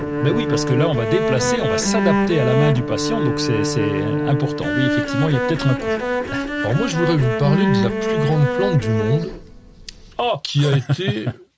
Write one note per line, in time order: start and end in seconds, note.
0.00 0.93 D3
0.93 1.38 A3
1.38 1.59 B3
1.59 1.82 A3
1.84 2.29 G3
2.29 2.75 A3
2.76 4.62 D3
4.63 5.07 D4
5.07 5.30 C#4
5.31 5.55 B3
5.56 5.80 C#4
5.80 6.00 A3
6.00 6.23 B3
6.27 6.48 C#4
6.48 6.71 D4
6.72 6.93 C#4
6.93 7.16 B3
7.21 7.42 A3
7.42 7.89 G3
7.89 8.32 A3
8.32 8.79 B3
8.81 9.27 A3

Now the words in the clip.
Oui. Ben oui, parce que là on va déplacer, on va s'adapter à la main du patient, donc c'est important. Oui, effectivement, il y a peut-être un coût. Alors moi, je voudrais vous parler de la plus grande plante du monde. Qui a été,